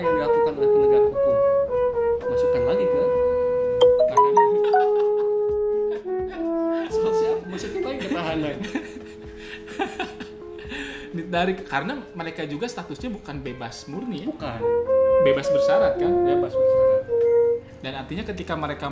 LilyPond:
\new Staff \with { instrumentName = "horn" } { \time 4/4 \tempo 4 = 109 b'8 ais'8 gis'4 cis''4 b'8 ais'8 | b'2.~ b'8 gis'8~ | gis'2. fis'8 e'8~ | e'8 a'4 gis'2~ gis'8~ |
gis'1~ | gis'1~ | gis'2~ gis'8 ais'8 c''4 | cis''4 f'4 c''4 ais'4 | }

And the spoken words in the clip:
yang dilakukan oleh penegak hukum? Masukkan lagi ke tahanan. solusi apa? Masukin lagi ke tahanan. Dari karena mereka juga statusnya bukan bebas murni ya, Bukan bebas bersyarat kan? bebas bersyarat. Dan artinya ketika mereka